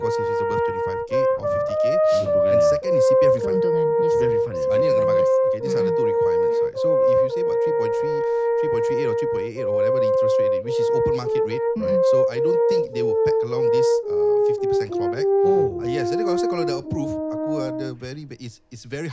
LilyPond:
\new Staff \with { instrumentName = "horn" } { \time 4/4 \tempo 4 = 107 ais'2 c''8 d''8 dis''4 | d''4 c''4 ais'2 | c''2 ais'2 | c''4 ais'2.~ |
ais'4 c''2 ais'4 | a'8 ais'8 c''4 ais'4 a'4 | ais'4 gis'4 g'8 f'8 g'4 | f'2 dis'2 | }